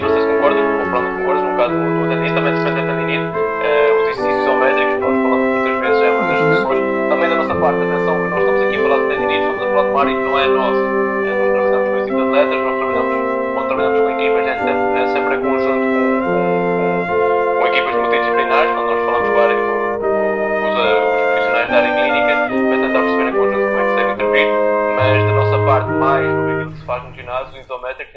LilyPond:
<<
  \new Staff \with { instrumentName = "trumpet" } { \time 4/4 \tempo 4 = 72 a'2 b'2 | c''4 d''4 e''4 f''4 | e''4 d''2. | e''8 d''2 e''4.~ |
e''8 f''2 e''4 f''8~ | f''4. d''8 c''8 d''4. | dis''4 f''4 g''8 f''8 dis''4 | d''4 c''2 ais'4 | }
  \new Staff \with { instrumentName = "horn" } { \time 4/4 e'4 fis'4 gis'2 | a'4 g'2 a'4 | e'4 a'4 g'2~ | g'1~ |
g'8 a'4 g'2 a'8~ | a'8 c''4 ais'2~ ais'8~ | ais'4 c''4 d''4 g'8 a'8 | b'4 c''4 gis'4 g'4 | }
  \new Staff \with { instrumentName = "trombone" } { \time 4/4 cis'4. d'8 e'2~ | e'4 d'4 c'2~ | c'2 b8 c'8 d'8 b8 | c'4. b4 c'4.~ |
c'4. d'4 c'4.~ | c'8 f'2.~ f'8 | dis'2 d'4 dis'8 f'8 | g'8 f'8 dis'2. | }
  \new Staff \with { instrumentName = "tuba" } { \time 4/4 a8 gis8 fis4 e2 | a4 b4 c'4 a4 | g4 f4 g8 a8 b8 g8 | c'8 g2 c'4 ais8~ |
ais8 a4 b4 c'4 f8~ | f8 a4 ais4. gis4 | g4 a4 b4 c'4 | g4 gis4 gis,4 dis4 | }
>>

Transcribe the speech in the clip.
não sei se concordas, provavelmente concordas, no caso de uma tendinite, também depende da tendinite, uh, os exercícios isométricos, nós falamos muitas vezes, é uma das soluções. Também da nossa parte, atenção que nós estamos aqui a falar de tendinite, estamos a falar de uma área que não é a nossa. Uh, nós trabalhamos com esse tipo de atletas, nós trabalhamos, quando trabalhamos com equipas, é sempre, é sempre em conjunto com, com, com, com equipas multidisciplinares, quando nós falamos com, área, com, com os, os profissionais da área clínica, para tentar perceber em conjunto como é que se deve intervir mas da nossa parte, mais do que aquilo que se faz no ginásio, o isométrico,